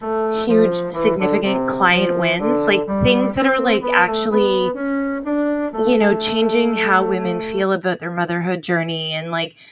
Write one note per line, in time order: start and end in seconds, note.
0.01 0.47 A3
0.47 0.92 F3
0.92 1.16 E3
1.18 1.42 D3
1.42 1.89 C3
1.90 2.37 F3
2.37 2.85 D3
2.86 3.34 G3
3.34 3.81 C4
3.81 4.04 B3
4.06 4.29 A3
4.29 4.74 B3
4.74 5.21 C#4
5.24 5.72 D4
5.72 7.62 A3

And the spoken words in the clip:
huge significant client wins, like things that are like actually you know changing how women feel about their motherhood journey and like